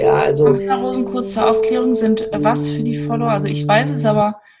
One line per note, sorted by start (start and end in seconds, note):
0.00 0.43 A3
0.43 1.36 G3
1.39 2.31 A3
2.31 4.19 D3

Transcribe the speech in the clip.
Ja, also Zwangsneurosen kurz zur Aufklärung sind äh, was für die Follower? Also ich weiß es, aber